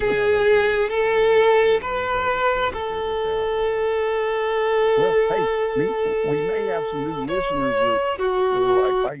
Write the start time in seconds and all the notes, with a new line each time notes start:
0.00 G#4
0.89 A4
1.81 B4
2.73 A4
7.28 C#5
8.18 F#4